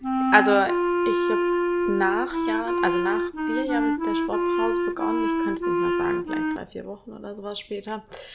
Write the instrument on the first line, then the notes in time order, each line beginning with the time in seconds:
clarinet
0.00 C4
0.64 F4
2.29 E4
2.64 F4
3.33 D#4
3.65 D4
3.97 E4
4.29 F4
4.96 E4
5.58 F4
6.24 D#4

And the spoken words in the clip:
also ich habe nach Jahren, also nach dir ja mit der Sportpause begonnen. Ich könnte es nicht mal sagen, vielleicht drei, vier Wochen oder sowas später.